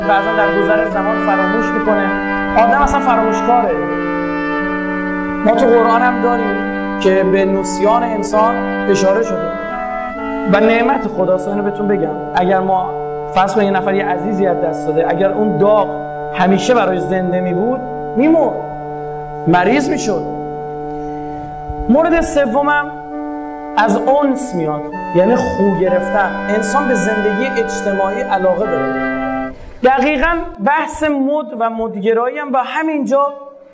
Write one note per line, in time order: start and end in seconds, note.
0.00 0.88 E3
0.00 0.91 E4
0.00 0.91 G4
0.00 0.94 B4
0.88 1.80 F#3
0.88 2.76 D4
0.88 1.84 A4
0.94 1.84 D5
1.84 3.69 G3
1.84 2.78 G4
1.84 2.76 B4
2.76 3.67 C#4
2.76 3.66 E4
2.76 3.66 A4
3.66 4.59 F3
3.66 9.67 D4
3.66 5.51 A4
3.66 5.51 D5
4.59 5.51 F#3
5.52 7.36 G3
5.52 7.38 G4
5.52 7.36 B4
7.36 8.28 F#3
7.36 8.29 A4
8.29 9.23 G3
8.29 9.21 G4
8.29 9.22 B4
9.22 10.14 G#3
9.22 10.14 E4
9.22 11.07 E5
9.68 10.13 B3
10.13 11.07 A3
10.13 11.05 C#4
10.13 25.83 A4
11.05 23.07 D3
11.05 28.58 D4
11.05 24.90 F#5
23.08 24.92 D4
24.90 25.84 F#3
24.90 25.82 A5
25.84 28.61 G3
25.84 28.61 B4
25.84 28.60 G5
28.60 29.53 C3
28.60 29.52 C4
28.60 29.55 G4
28.60 29.52 E5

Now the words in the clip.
بعضا در گذر زمان فراموش می‌کنه. آدم اصلا فراموشکاره ما تو قرآن هم داریم که به نسیان انسان اشاره شده. و نعمت خداست اینو بهتون بگم. اگر ما فرض کنید یه نفر یه عزیزی از دست داده اگر اون داغ همیشه برای زنده می بود میمرد مریض می‌شد مورد سومم از اونس میاد یعنی خو گرفتن. انسان به زندگی اجتماعی علاقه داره. دقیقا بحث مد و مدگرایی هم با همینجا